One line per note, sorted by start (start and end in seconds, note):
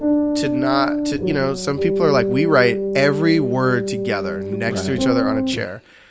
0.00 1.17 D4
1.20 1.75 F#3
1.75 4.96 G3
4.98 5.56 C4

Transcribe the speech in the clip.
to not to you know, some people are like we write every word together next to each other on a chair.